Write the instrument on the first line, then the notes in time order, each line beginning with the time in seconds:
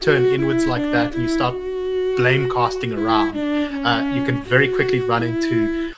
viola
0.02 F#4
0.38 E4
0.75 D4
1.12 E4
1.48 F#4
2.96 E4
3.33 D4
3.69 C#4
4.45 F#4
5.18 E4